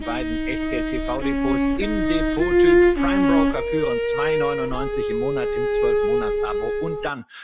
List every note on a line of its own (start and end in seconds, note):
0.00 1.18 D#4
1.20 1.79 C#4
1.81 2.39 D#4
2.39 2.96 F4
2.96 3.53 C#4
3.53 4.71 A#4
4.74 7.09 G#4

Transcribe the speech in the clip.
beiden Echtgeld TV Depots im Depottyp Prime Broker führen, 2,99 im Monat im 12 Monats Abo und dann